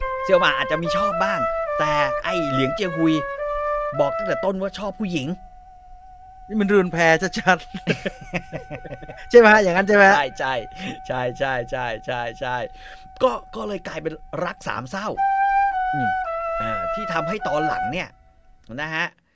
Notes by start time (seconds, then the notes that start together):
0.00 C5
0.84 D5
1.11 E5
1.66 D5
2.24 E5
2.82 C#5
3.37 D5
3.93 E5
4.46 F#5
15.16 G5
15.72 F#5
16.25 E5
17.39 F#5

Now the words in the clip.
เซลมาอาจจะมีชอบบ้างแต่ไอเหลียงเจียฮุยบอกตั้งแต่ต้นว่าชอบผู้หญิงนี่มันรุนแพชัดๆใช่ไหมฮะอย่างนั้นใช่ไหมฮะใช่ใช่ใช่ใช่ใช่ใช่ใช่ก็ก็เลยกลายเป็นรักสามเศร้าอืมเอ่อที่ทำให้ตอนหลังเนี่ยนะฮะ